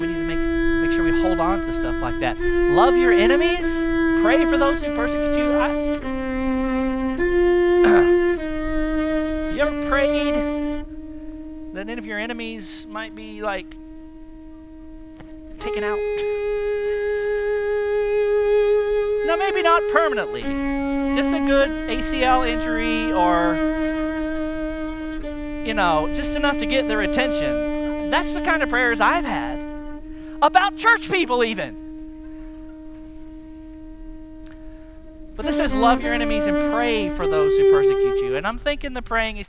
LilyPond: \new Staff \with { instrumentName = "viola" } { \time 4/4 \tempo 4 = 50 e'2 f'4 e'4 | d'4 c'4 f'4 dis'4 | d'4 dis'2.~ | dis'4 gis'2.~ |
gis'4 cis'4 dis'2~ | dis'4 d'2.~ | d'4 dis'2.~ | dis'4. d'16 c'16 d'4 g'4 | }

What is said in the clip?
we need to make, make sure we hold on to stuff like that. Love your enemies, pray for those who persecute you. I, you ever prayed that any of your enemies might be like taken out? now, maybe not permanently. Just a good ACL injury or, you know, just enough to get their attention. That's the kind of prayers I've had about church people, even. But this says, love your enemies and pray for those who persecute you. And I'm thinking the praying he's